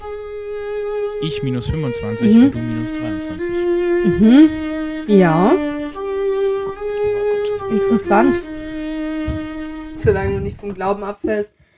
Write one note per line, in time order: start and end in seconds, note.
0.00 1.67 G#4
1.67 2.52 A#4
2.54 3.38 D#4
3.38 4.22 F4
4.22 5.06 D#4
5.08 5.92 D4
5.94 6.76 G4
6.76 7.59 G#4
7.59 8.01 G4
8.04 8.42 F4
8.42 10.11 D#4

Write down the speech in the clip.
Ich minus 25 Mhm. und du minus 23. Mhm. Ja, Oh Gott. interessant. Solange du nicht vom Glauben abfällst.